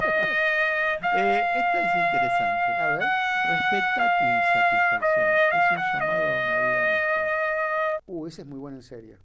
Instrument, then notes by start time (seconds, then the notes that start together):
trumpet
0.00 D#5
1.02 F5
3.00 F#5
3.99 F5
5.00 D#5
5.50 F5
5.76 F#5
6.00 D#5